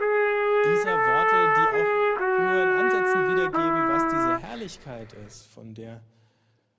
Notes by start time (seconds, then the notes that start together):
0.00 G#4
0.85 A4
1.72 G#4
2.19 F#4
3.53 E4